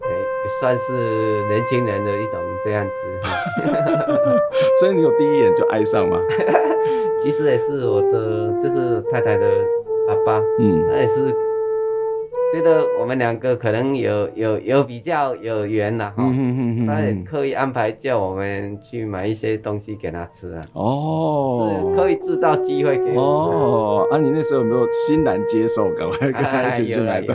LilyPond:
\new Staff \with { instrumentName = "horn" } { \time 4/4 \tempo 4 = 73 c''1 | f''8 e''8 d''8 c''8 ais'4 a'4~ | a'4. g'8 f'4 ais'4 | a'2. b'4 |
a'1~ | a'1~ | a'2~ a'8 g'8 fis'4~ | fis'8 gis'8 ais'2. | }